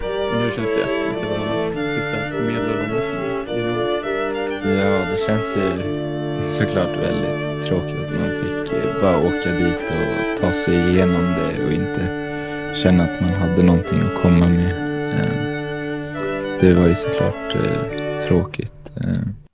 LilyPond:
<<
  \new Staff \with { instrumentName = "violin" } { \time 4/4 \tempo 4 = 104 d''4 cis''4 d''4 f''4 | e''2 d''4 e''8 f''16 g''16 | f''4 e''4 d''2~ | d''2. e''4 |
fis''4 g''4 fis''4 e''4 | fis''1 | e''4 fis''2. | e''8 fis''16 g''16 e''8 d''8 e''4 d''4 | }
  \new Staff \with { instrumentName = "horn" } { \time 4/4 ais'4 a'2. | ais'4 a'8 g'8 f'4 ais'4 | a'4. g'8 f'2~ | f'4 fis'4 a'2~ |
a'1~ | a'2. b'4 | a'1 | b'4 a'2. | }
  \new Staff \with { instrumentName = "cello" } { \time 4/4 g'8 f'8 e'4 a4 d'4~ | d'4 cis'4 d'2~ | d'4 cis'4 a2~ | a2 d'4 cis'4 |
d'4 e'4 d'4 cis'4 | d'1 | cis'4 d'2.~ | d'4. cis'16 b16 cis'4 fis'4 | }
  \new Staff \with { instrumentName = "tuba" } { \time 4/4 g4 a8 g8 f8 e8 d4 | g4 a4 ais8 a8 g4 | a2 d2~ | d2 fis4 a4 |
d'4 cis'4 d'4 a4 | d2 d'8 cis'8 b8 a8 | g8 fis8 e8 d2~ d8 | g4 a2 d4 | }
>>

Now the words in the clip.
men hur känns det att det var sista medel och lång-SM i junior? Ja, det känns ju såklart väldigt tråkigt att man fick eh, bara åka dit och ta sig igenom det och inte känna att man hade någonting att komma med. Eh, det var ju såklart eh, tråkigt.